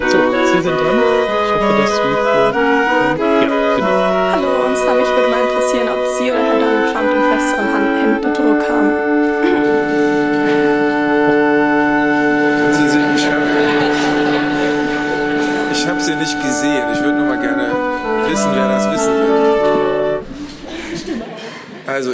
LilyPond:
<<
  \new Staff \with { instrumentName = "clarinet" } { \time 4/4 \tempo 4 = 95 b'8 cis''8 dis''2~ dis''8 e''8 | fis''4 e''8 dis''8 e''4 dis''4~ | dis''2 e''8 fis''8 g''4~ | g''4 fis''2.~ |
fis''1~ | fis''1~ | fis''1~ | fis''4 e''4. d''4. | }
  \new Staff \with { instrumentName = "violin" } { \time 4/4 fis'4 b'4. cis''8 b'4 | ais'4 gis'8 b'4 ais'8 b'4~ | b'2 a'4 b'4 | a'1~ |
a'1~ | a'1~ | a'1 | b'2 a'2 | }
  \new Staff \with { instrumentName = "clarinet" } { \time 4/4 dis'8 e'8 fis'4 gis'2 | cis'8 dis'8 e'8 gis'8 fis'2~ | fis'2 e'4 d'4 | e'4 d'2.~ |
d'1~ | d'1~ | d'1~ | d'2 cis'4 fis'4 | }
  \new Staff \with { instrumentName = "bassoon" } { \time 4/4 b,4 b8 ais8 gis8 g8 gis4 | ais8 b8 cis'4 fis4 b4~ | b2 c'4 b4 | cis'4 d'2 d4~ |
d1~ | d1~ | d2 d'4. cis'8 | b8 a8 g4 a4 d4 | }
>>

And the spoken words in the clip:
So, Sie sind dran. Ich hoffe, das Mikro kommt. Ja, genau. Hallo, und zwar mich würde mal interessieren, ob Sie oder Herr Donald Trump den festeren Hand Händedruck haben. Können Sie sie, ich habe ich hab sie nicht gesehen. Ich würde nur mal gerne wissen, wer das wissen will. Also